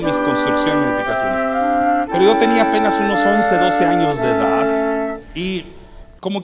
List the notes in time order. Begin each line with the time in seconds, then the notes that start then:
0.00 B3 D4 G4 D5
1.03 C4 E5
1.53 D4 F5
2.06 C#4 E4 A4 G5
3.10 D4 F5
4.14 A3 C#4 E5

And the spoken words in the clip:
mis construcciones y edificaciones. Pero yo tenía apenas unos 11, 12 años de edad, y como